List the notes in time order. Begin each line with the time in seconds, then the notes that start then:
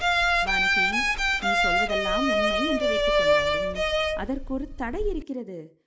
0.00 F5
0.46 G5
0.92 G#5
1.17 G5
1.41 F5
1.88 D#5
2.80 D5
3.75 D#5